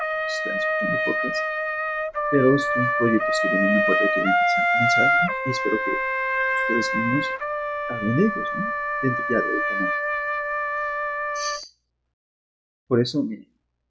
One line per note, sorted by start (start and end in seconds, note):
0.00 2.11 D#5
2.14 3.19 D5
3.19 4.24 D#5
4.24 5.27 F5
5.27 7.38 C5
7.40 11.61 D5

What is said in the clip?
están escuchando podcast, pero son proyectos que vienen a puerta y que empiezan a comenzar y espero que ustedes mismos hablen de ellos, ¿no? Dentro ya del canal. Por eso, miren,